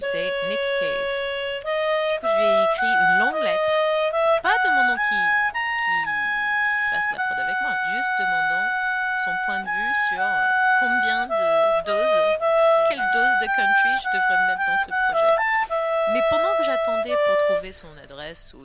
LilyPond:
\new Staff \with { instrumentName = "clarinet" } { \time 4/4 \tempo 4 = 109 cis''2. dis''4 | e''4 fis''4 dis''4. e''8 | fis''4 gis''4 ais''4 gis''4~ | gis''4 fis''2.~ |
fis''4. gis''4 fis''4.~ | fis''8 e''4 dis''4 e''4 fis''8~ | fis''8 g''4 fis''4 g''8 fis''8 e''8 | a''8 e''2~ e''8 d''4 | }